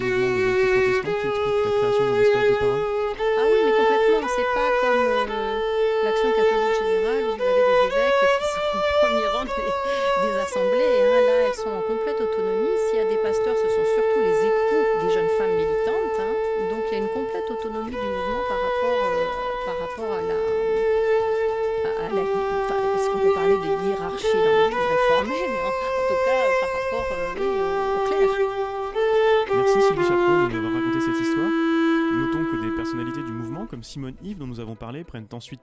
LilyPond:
\new Staff \with { instrumentName = "violin" } { \time 4/4 \tempo 4 = 57 fis'4 gis'2 a'4 | b'4 a'2 b'8 cis''8 | d''4 cis''4 b'4 a'4~ | a'1~ |
a'4 b'2 a'4~ | a'4 g'2 a'8 b'8 | c''2 g'4. a'8 | g'8 f'8 e'2. | }